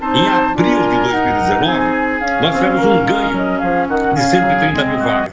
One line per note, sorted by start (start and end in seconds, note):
0.00 0.53 C4
0.00 0.54 D#4
0.00 0.56 C5
0.00 0.56 A5
0.53 1.09 D4
0.53 1.09 F4
0.53 1.66 A#4
0.53 1.11 G#5
1.10 2.21 D#4
1.10 1.66 D#4
1.10 1.64 F#5
1.64 2.20 C4
1.64 2.76 G#4
1.64 2.20 G#5
2.20 2.48 C#4
2.20 4.71 C#4
2.20 3.31 F5
2.52 2.79 C4
2.76 3.04 A#3
2.76 3.59 A#4
3.04 3.32 G#3
3.32 3.60 F#3
3.32 3.58 D#5
3.58 3.88 F3
3.58 3.87 G#4
3.58 3.86 F5
3.88 4.16 D#3
3.88 4.14 F#4
3.88 4.16 F#5
4.14 4.40 C#3
4.14 4.97 G#4
4.14 4.71 F5
4.40 4.68 F#3
4.71 5.26 G#3
4.71 5.26 C4
4.71 5.26 D#5
4.99 5.26 F#4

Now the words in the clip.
Em abril de 2019, nós tivemos um ganho de 130 mil vagas.